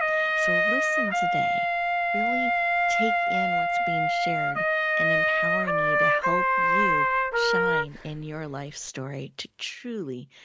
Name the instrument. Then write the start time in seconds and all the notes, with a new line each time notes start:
trumpet
0.00 D#5
1.11 F5
4.55 D#5
5.65 D5
6.22 C5
7.32 A#4